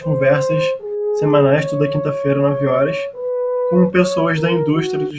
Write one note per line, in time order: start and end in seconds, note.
0.00 0.79 C5
0.80 1.55 G#4
1.55 3.13 C#5
3.13 3.92 B4
3.92 4.32 C#5
4.34 4.72 A#4
4.72 5.11 F#4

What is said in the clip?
conversas semanais, toda quinta-feira, 9 horas, com pessoas da indústria dos